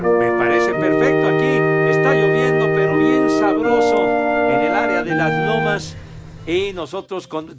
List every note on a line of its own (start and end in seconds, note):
0.00 0.74 A#3
0.00 0.72 F4
0.00 5.78 A#4
0.00 0.72 D5
0.72 2.90 D#3
0.72 3.62 G4
0.72 3.61 D#5
2.90 3.62 D#4
3.62 5.05 A#3
3.62 5.06 D4
3.62 5.06 F5
5.05 5.77 D#3
5.05 5.83 A#3
5.05 5.81 G5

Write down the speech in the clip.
Me parece perfecto. Aquí está lloviendo, pero bien sabroso en el área de las lomas. Y nosotros con...